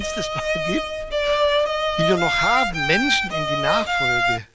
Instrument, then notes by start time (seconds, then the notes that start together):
violin
0.00 D#5
1.11 D5
1.65 D#5
2.17 F5
2.74 G5
3.30 D#5
3.86 F5